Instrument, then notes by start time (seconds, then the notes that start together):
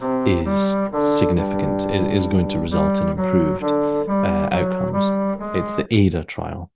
bassoon
0.00 C3
0.44 G3
0.91 D3
1.34 G2
2.70 G3
3.16 F#3
3.60 D3
4.06 G3
4.51 F#3
4.92 G3
5.39 G#3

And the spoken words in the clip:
is significant, is, is going to result in improved uh, outcomes. It's the ADA trial.